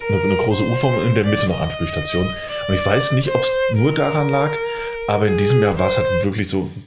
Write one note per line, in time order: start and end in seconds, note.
0.00 0.49 A#4
0.49 1.23 C5
1.23 1.48 D5
1.50 2.48 D#5
2.48 3.23 D5
3.25 3.74 C5
3.74 5.24 A#4
5.24 5.74 G#4
5.76 6.25 C5